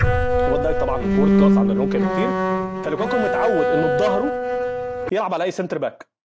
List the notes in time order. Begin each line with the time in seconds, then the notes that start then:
0.01 B3
1.00 G3
2.02 F#3
3.04 B3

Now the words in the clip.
وفان دايك طبعا world class عن رانوكي بكتير. فلوكاكو متعود إنه بظهره يلعب على أي centre back